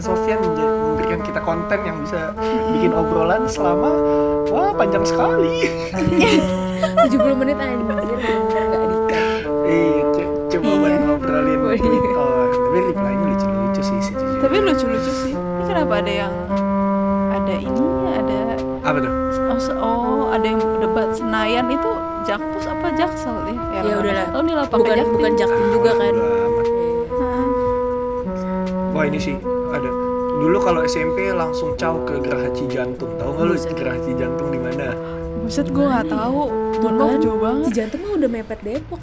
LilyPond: \new Staff \with { instrumentName = "bassoon" } { \time 4/4 \tempo 4 = 51 a4 gis4 a4 d4 | e4 fis4 gis4 a4 | d4 d'8 c'8 b4 g4 | c'4 f4 g4 c4 |
c'4 a4 e'4 dis'4 | e'4 ais2 b4 | fis4 b2 b,4 | e2. a4 | }